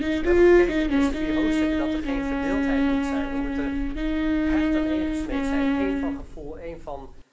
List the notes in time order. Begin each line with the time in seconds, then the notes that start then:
0.00 D#4
0.24 F4
0.68 D#4
0.89 C#4
1.13 D#4
2.04 C#4
3.95 D#4
5.29 C#4